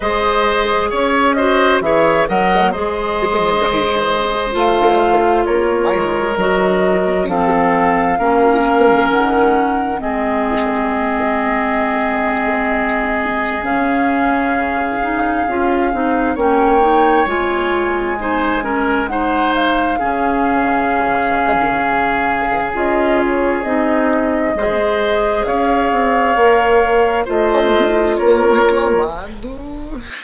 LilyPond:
<<
  \new Staff \with { instrumentName = "flute" } { \time 4/4 \tempo 4 = 66 dis''4 cis''8 dis''8 e''8 fis''8 dis''4~ | dis''4 f''4 cis''4 dis''4 | f''2 fis''4 dis''4~ | dis''2. f''4~ |
f''2 g''4 gis''4~ | gis''4 fis''8 f''2~ f''8~ | f''4 dis''8 cis''8 dis''2 | f''2 dis''4 cis''4 | }
  \new Staff \with { instrumentName = "oboe" } { \time 4/4 c''4 cis''8 c''8 cis''8 dis''8 c''4~ | c''2 ais'2 | a'4 ais'2 gis'4~ | gis'1~ |
gis'2 cis''2 | c''8 ais'8 c''4 gis'2~ | gis'2. c''4 | cis''2 c''4 ais'4 | }
  \new Staff \with { instrumentName = "clarinet" } { \time 4/4 gis'4. fis'8 gis'8 ais'8 gis'4~ | gis'4 f'2 fis'4 | c'4 cis'2 c'4~ | c'2. cis'4~ |
cis'8 dis'8 f'8 dis'8 cis'8 dis'8 f'4 | dis'8 cis'8 dis'4 cis'2~ | cis'4 f'4 dis'4 gis'4~ | gis'4 ais'4 f'2 | }
  \new Staff \with { instrumentName = "bassoon" } { \time 4/4 gis4 cis'4 e8 fis8 gis4~ | gis4 a4 ais8 gis8 fis4 | f4 ais4 dis4 gis4~ | gis2. cis4~ |
cis4 cis'8 c'8 ais4 gis4~ | gis2 cis2~ | cis4 cis'4 c'4 gis4 | cis'8 c'8 ais4 a4 ais4 | }
>>